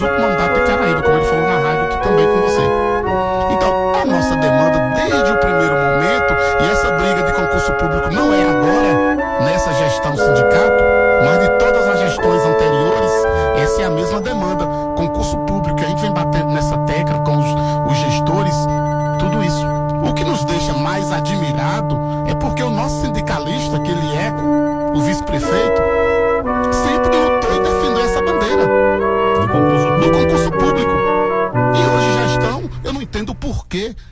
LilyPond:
<<
  \new Staff \with { instrumentName = "trumpet" } { \time 4/4 \tempo 4 = 59 f''4 fis''4 gis''4 ais''4 | gis''4 f''2. | fis''8 gis''8 a''4 f''2 | a''4 g''8 fis''2~ fis''8~ |
fis''1~ | fis''1~ | fis''4 e''4 d''4. cis''8 | b'8 cis''8 d''4 cis''4 b'4 | }
  \new Staff \with { instrumentName = "horn" } { \time 4/4 cis''2 b'4 cis''4 | dis''4 cis''2. | b'4 cis''4 d''2 | cis''2 a'2~ |
a'1~ | a'1~ | a'4 ais'4 b'4 ais'4 | b'8 ais'8 b'4 ais'4 fis'4 | }
  \new Staff \with { instrumentName = "trombone" } { \time 4/4 gis'4 fis'4. f'8 fis'4 | dis'4 gis'2. | fis'4 e'4 b2 | e'2 d'2~ |
d'1~ | d'1~ | d'4 e'4 fis'4.~ fis'16 e'16 | d'8 e'8 fis'8 g'8 cis'8 d'16 e'16 d'4 | }
  \new Staff \with { instrumentName = "tuba" } { \time 4/4 cis'8 b8 ais4 gis4 fis4 | c'4 cis'2. | d'4 cis'4 gis2 | a2 d2~ |
d1~ | d1 | d'4 cis'4 b4 fis4 | g4 d8 e8 fis4 b,4 | }
>>